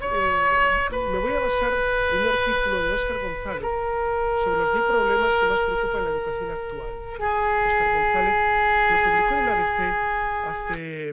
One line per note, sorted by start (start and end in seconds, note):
0.00 0.90 C#5
0.92 3.60 B4
3.62 7.19 A#4
7.19 10.77 G#4